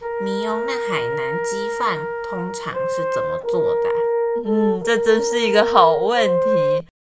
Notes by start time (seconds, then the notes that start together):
0.01 A#4
2.72 C5
3.44 A#4
4.45 A4
4.81 A#4
6.14 C5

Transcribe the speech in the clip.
米欧，那海南鸡饭通常是怎么做的？嗯，这真是一个好问题。